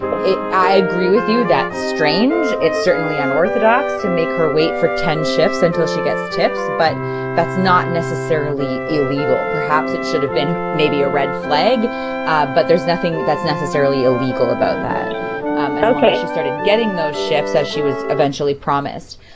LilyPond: <<
  \new Staff \with { instrumentName = "trumpet" } { \time 4/4 \tempo 4 = 105 gis'4 ais'4 c''8 d''8 dis''4 | f''8 dis''8 f''4 g''4 e''4 | f''4 e''4 d''2 | c''2. e''4 |
f''4 e''4 f''2 | g''2. a''4 | g''2 a''8 g''8 fis''4~ | fis''8 g''8 a''4 e''2 | }
  \new Staff \with { instrumentName = "horn" } { \time 4/4 dis'2 gis'4 g'4 | dis''4 b'8 c''8 d''4 c''4 | d''4 c''2 b'4 | g'2. c''4~ |
c''1~ | c''1~ | c''8 d''8 c''8 ais'8 a'2 | b'4 a'8 d''8 b'4 a'8 g'8 | }
  \new Staff \with { instrumentName = "trombone" } { \time 4/4 c'4 ais4 f'4 dis'8 d'8 | c'4 gis'4 g'2~ | g'2 a'4 g'8 f'8 | e'2. g'4 |
a'4 g'4 a'2 | e'2. f'4~ | f'4 e'2 d'4~ | d'2. cis'4 | }
  \new Staff \with { instrumentName = "tuba" } { \time 4/4 gis4 g4 f4 c'4 | a8 dis'16 a16 d'8 c'8 b4 c'4 | b4 c'4 f4 g4 | c2. c'8 b8 |
a4 c'4 f2 | c'2. g8 f8 | c'2 cis'4 d'4 | b4 fis4 g4 a4 | }
>>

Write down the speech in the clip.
it, I agree with you. That's strange. It's certainly unorthodox to make her wait for 10 shifts until she gets tips, but that's not necessarily illegal. Perhaps it should have been maybe a red flag, uh, but there's nothing that's necessarily illegal about that. Um, as long as she started getting those shifts as she was eventually promised.